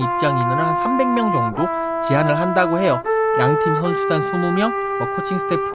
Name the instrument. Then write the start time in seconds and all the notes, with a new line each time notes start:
trombone
0.00 F4
1.56 E4
3.04 A4
3.83 G4